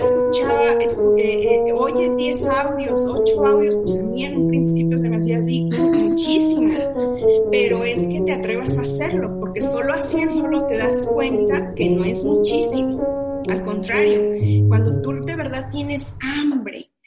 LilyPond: \new Staff \with { instrumentName = "tuba" } { \time 4/4 \tempo 4 = 125 b4 ais4 gis4 ais4 | b4 cis'4 b8 a8 gis4 | fis4 e2. | e'4 dis'4 cis'8 b8 a8 gis8 |
fis8 f8 fis4 cis4 fis4 | cis'4 dis'4 cis'8 b8 ais8 gis8 | fis8 f8 fis8 gis8 ais8 c'8 cis'4 | fis4 gis4 gis,4 cis4 | }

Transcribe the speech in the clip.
escuchaba, eh, eh, oye, diez audios, ocho audios, pues a mí en un principio se me hacía así muchísimo. Pero es que te atrevas a hacerlo, porque solo haciéndolo te das cuenta que no es muchísimo. Al contrario, cuando tú de verdad tienes hambre,